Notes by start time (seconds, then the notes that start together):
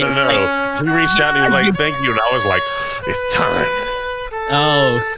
0.00 C#4
0.85 F#4
1.74 C#5
3.02 B4
4.31 A4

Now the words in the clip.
no, no. Like, he reached you- out and he was like, you- "Thank you," and I was like, "It's time," oh,